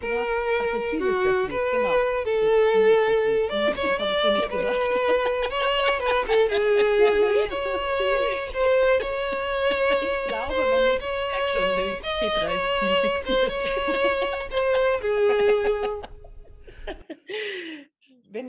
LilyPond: \new Staff \with { instrumentName = "violin" } { \time 4/4 \tempo 4 = 120 ais'2 fis'4 b'4~ | b'8 a'2~ a'8 d''8 cis''8 | d''4 b'2 cis''4 | b'8 a'8 gis'2 cis''4~ |
cis''4 c''4 cis''2~ | cis''4 c''4 cis''2 | dis''4 cis''4. c''8 cis''4~ | cis''4 c''4 gis'2 | }